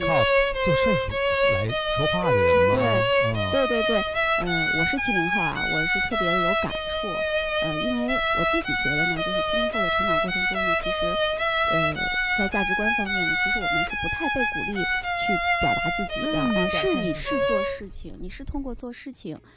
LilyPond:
\new Staff \with { instrumentName = "violin" } { \time 4/4 \tempo 4 = 108 cis''4 c''4 cis''4 dis''4 | b'4 cis''4 dis''4. e''8 | fis''4 gis''4 fis''4 e''4 | dis''2~ dis''8 e''4 fis''8~ |
fis''8 dis''4 e''4 fis''8 e''8 dis''8~ | dis''8 e''4 fis''4 gis''4 fis''8~ | fis''8 f''8 gis''4. fis''8 f''4~ | f''4 dis''2 cis''4 | }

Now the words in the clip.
靠做事儿说来说话的人嘛。对嗯，对对对，呃，我是七零后啊，我是特别的有感触，呃，因为我自己觉得呢，就是七零后的成长过程中呢，其实，呃，在价值观方面呢，其实我们是不太被鼓励去表达自己的、啊，是你是做事情，你是通过做事情，